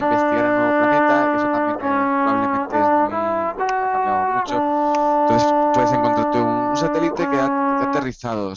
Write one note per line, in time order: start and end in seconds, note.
0.00 1.79 D4
1.79 2.69 C#4
2.71 3.10 D4
3.10 3.55 E4
3.59 4.46 F#4
4.46 7.15 D4
7.18 8.05 C#4